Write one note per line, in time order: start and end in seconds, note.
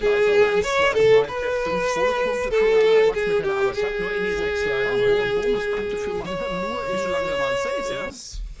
0.00 0.62 G#4
0.62 0.93 C#5
0.93 1.24 A4
1.28 2.50 B4
2.50 3.12 A4
3.14 3.43 G#4
3.43 3.74 G4
3.74 6.24 G#4
6.24 8.10 C#5